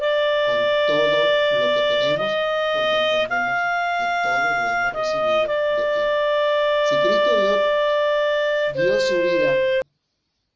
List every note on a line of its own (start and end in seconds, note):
0.00 2.17 D5
2.17 3.26 D#5
3.29 4.93 F5
4.93 5.46 D#5
5.46 8.73 D5
8.74 9.82 C5